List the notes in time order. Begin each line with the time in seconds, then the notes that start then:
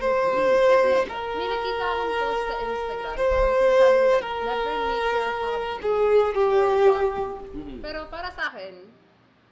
0.00 C5
1.09 A#4
3.16 C5
4.21 A#4
5.82 G#4
6.34 G4